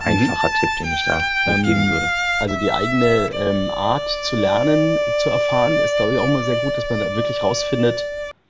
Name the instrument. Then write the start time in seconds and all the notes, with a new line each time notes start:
violin
0.00 A5
0.83 G5
1.63 F5
2.47 E5
3.31 D5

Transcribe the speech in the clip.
einfacher mhm. Tipp, den ich da mitgeben ähm, würde also die eigene ähm, Art zu lernen, zu erfahren, ist, glaube ich, auch immer sehr gut, dass man da wirklich rausfindet,